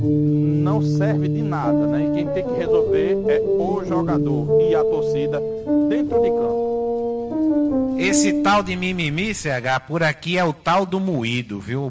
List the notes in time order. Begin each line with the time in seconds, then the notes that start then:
0.00 D3
1.63 D4
2.24 C#4
2.44 B3
2.65 A3
2.86 G3
3.23 A3
3.45 G3
3.66 F#3
3.87 E3
4.07 D3
4.46 A3
5.66 D4
6.10 A#3
7.30 D#4
7.49 D4
7.70 C4
8.08 D4